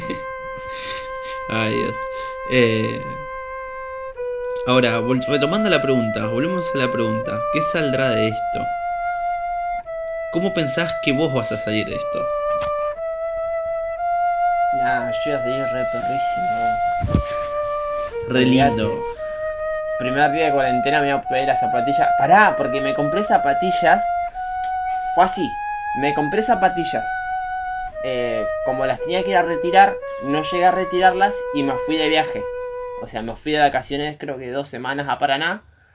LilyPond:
\new Staff \with { instrumentName = "flute" } { \time 4/4 \tempo 4 = 58 c''1 | b'4 e''4 c''4 d''8 e''8 | f''4. e''2 d''8~ | d''8 e''4 f''4 e''4 f''8~ |
f''8 d''4 ais'4 dis''4 f''8~ | f''8 fis''8 f''8 dis''4 f''4 fis''8~ | fis''8 gis''4 fis''4. dis''4 | b'4 cis''4 b'2 | }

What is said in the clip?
Ay, Dios. Eh, ahora, retomando la pregunta, volvemos a la pregunta. ¿Qué saldrá de esto? ¿Cómo pensás que vos vas a salir de esto? Nah, yo iba a salir re perrísimo. Re lindo. Primer día de cuarentena me iba a pedir las zapatillas. Pará, porque me compré zapatillas. Fue así. Me compré zapatillas. eh, como las tenía que ir a retirar, no llegué a retirarlas y me fui de viaje. O sea, me fui de vacaciones creo que dos semanas a Paraná.